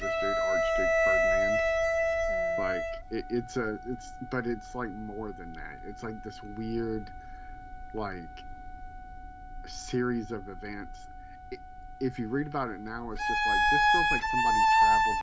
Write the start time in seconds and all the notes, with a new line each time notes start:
0.00 E5
3.01 F#5
13.18 G#5
14.21 A5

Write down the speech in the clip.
this dude Archduke Ferdinand. Uh, Like it, it's a it's but it's like more than that. It's like this weird like series of events. I- If you read about it now, it's just like this feels like somebody traveled